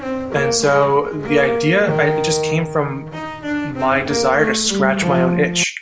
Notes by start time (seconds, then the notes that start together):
0.00 C4
0.34 A#3
0.62 G#3
1.26 A#3
1.88 D#3
3.12 D#4
3.43 D4
3.74 C4
4.07 A#3
4.38 A3
4.68 G3
5.01 F3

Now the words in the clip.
And so the idea, it just came from my desire to scratch my own itch.